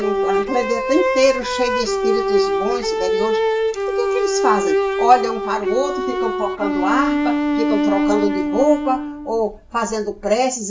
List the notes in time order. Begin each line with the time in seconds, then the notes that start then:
0.00 G4
0.47 C5
1.42 B4
1.85 G4
2.81 A4
3.75 G4
5.65 F#4
6.58 D4